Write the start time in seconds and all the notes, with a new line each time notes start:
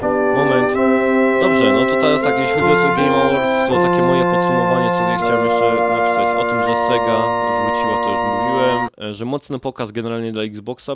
0.00 B3 D4 G4 D5
0.73 C4 E5
2.21 A3 A4 F5
2.60 F3 F4
2.96 C4 A#4 G5
3.32 E4 C5
3.71 F3 F4 A5
5.18 A#3 D5 F5
6.66 A#5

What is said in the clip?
moment. Dobrze, no to teraz tak, jeśli chodzi o te Game Awards, to takie moje podsumowanie, co ja chciałem jeszcze napisać. O tym, że Sega wróciła, to już mówiłem, e, że mocny pokaz generalnie dla Xboxa